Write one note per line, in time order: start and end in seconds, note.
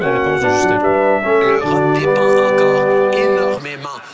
0.00 0.40 A#3
0.00 0.41 C#4
0.00 0.81 F#4
0.00 0.80 F#5
0.40 0.60 B3
0.40 1.22 D4
0.62 0.81 F#3
0.81 1.21 G3
0.81 1.22 B4
0.81 1.60 E5
1.22 1.63 A3
1.22 1.61 C#4
1.22 1.42 A4
1.43 1.62 G4
1.60 1.98 D3
1.60 2.01 D4
1.60 2.03 F#4
1.60 3.58 D5
1.98 3.58 G3
1.98 3.58 B3
1.98 3.58 G4